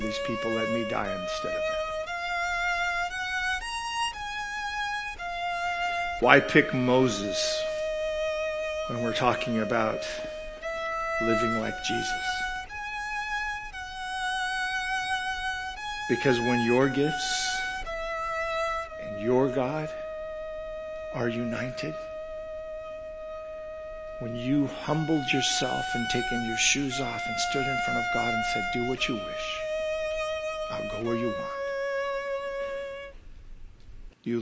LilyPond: \new Staff \with { instrumentName = "violin" } { \time 4/4 \tempo 4 = 58 cis''4 dis''4 f''4 fis''8 ais''8 | gis''4 f''4 dis''2~ | dis''2~ dis''16 e''4 fis''8.~ | fis''16 gis''4 fis''2 gis''8.~ |
gis''16 fis''4 e''4 dis''4.~ dis''16~ | dis''1 | fis''2 f''2 | dis''2 cis''2 | }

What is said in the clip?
these people. Let me die instead of them. Why pick Moses when we're talking about living like Jesus? Because when your gifts and your God are united, when you humbled yourself and taken your shoes off and stood in front of God and said, do what you wish. I'll go where you want. You